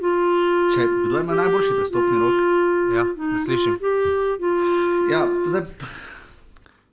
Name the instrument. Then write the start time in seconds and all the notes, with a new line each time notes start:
clarinet
0.00 F4
1.28 G4
1.90 F4
3.15 D#4
3.45 F4
3.80 G4
4.39 F4